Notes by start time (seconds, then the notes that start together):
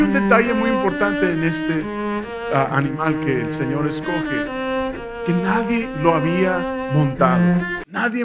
0.00 G3
0.44 C4
0.88 D4
1.34 D#4
1.81 G#3
2.23 A#3
2.69 D#3
4.03 D#4
4.25 D4
4.47 C4
4.96 A#3
5.81 C4
7.18 F3
7.59 F4